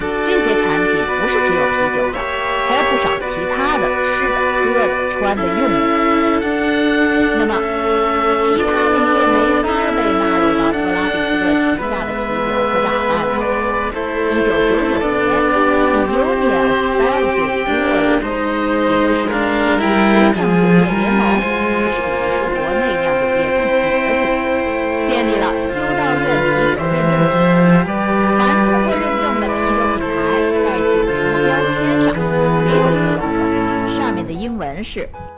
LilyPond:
<<
  \new Staff \with { instrumentName = "oboe" } { \time 4/4 \tempo 4 = 56 d''2 e''4 d''4~ | d''4 e''4 fis''4 e''4 | d''4 e''4 fis''4 e''4~ | e''8 d''8 c''4 d''4 c''4 |
g''4 dis''4 f''8 g''8 gis''4~ | gis''4 g''2. | f''4 e''4 d''4 e''8 d''8 | c''8 b'8 c''4 b'4 a'4 | }
  \new Staff \with { instrumentName = "violin" } { \time 4/4 a'4 b'4 cis''4 b'4~ | b'4 a'2.~ | a'2. b'4~ | b'4 a'4. g'4.~ |
g'4 c''4 ais'4 gis'8 ais'8 | c''1~ | c''8 b'8 c''4 b'2 | a'2 gis'4 e'4 | }
  \new Staff \with { instrumentName = "cello" } { \time 4/4 fis'2 g'4 fis'4~ | fis'4 e'4 d'4 cis'4 | d'4 e'4 d'4 b4~ | b4 e'4 d'4 c'4~ |
c'8 d'8 dis'4 d'8 e'8 f'4~ | f'2 e'2 | f'4 g'2 e'4~ | e'4 f'8 d'8 b8 c'16 d'16 cis'4 | }
  \new Staff \with { instrumentName = "cello" } { \time 4/4 d'4 b4 ais4 b4~ | b4 cis'4 d'4 a4 | b4 cis'4 d'4 gis4~ | gis4 a4 b4 c'4~ |
c'8 ais8 gis4. g8 f8 g8 | gis8 ais8 c'2 a4 | d4 e8 f8 g4 gis4 | a4 d4 e4 a,4 | }
>>